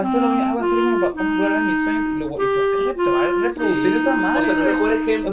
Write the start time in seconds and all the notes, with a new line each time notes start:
0.00 C4
0.58 F4
1.13 D#4
2.36 G4
2.95 F4
3.55 D#4